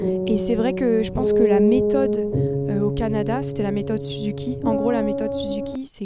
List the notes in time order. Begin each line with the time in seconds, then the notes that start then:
0.00 F#3
1.16 G#3
2.33 C#3
4.63 C#4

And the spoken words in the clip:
Et c'est vrai que je pense que la méthode euh, au Canada, c'était la méthode Suzuki. En gros, la méthode Suzuki,